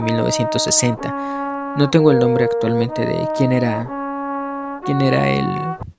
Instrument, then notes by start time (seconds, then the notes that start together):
trombone
0.00 D#4
0.99 C#4
1.93 A#3
2.87 D#4
3.87 C#4
4.82 F#4